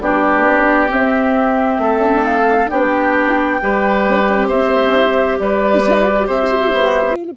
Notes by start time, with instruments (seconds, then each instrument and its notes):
0.00 bassoon B3, clarinet D4, oboe G4, flute D5
0.88 clarinet C4, bassoon C4, flute E5
1.78 bassoon A3, oboe A4
2.23 flute F5
2.69 bassoon B3, clarinet D4, oboe G4, flute G5
3.61 bassoon G3, clarinet G4, oboe B4
4.47 bassoon C4, oboe C5, flute E5
5.38 bassoon G3, oboe B4, flute D5
6.27 bassoon C4, oboe C5, flute E5
6.72 bassoon B3